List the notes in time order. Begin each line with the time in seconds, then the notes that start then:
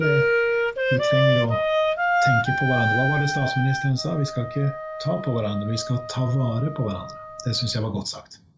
0.00 A#4
0.76 C5
0.98 D5
1.48 D#5
1.96 F5
2.44 G5
3.92 D#5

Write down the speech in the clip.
Det, vi trenger å tenke på hverandre. Hva var det statsministeren sa? Vi skal ikke ta på hverandre, vi skal ta vare på hverandre. Det syns jeg var godt sagt.